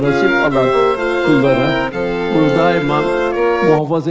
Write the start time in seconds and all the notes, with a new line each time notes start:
0.00 C#4 F4 G#4 F5
0.26 A#4
0.50 C4 G4 C5 E5
0.72 A#3
0.96 A3 F4 F5
1.22 A#3
1.42 C4 E4 G5
1.67 A#4
1.90 F3 C4 A4 F5
2.82 A3 F4 C5
3.30 A#3 A#4 C#5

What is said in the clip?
nasip alan kullara bunu daima muhafaza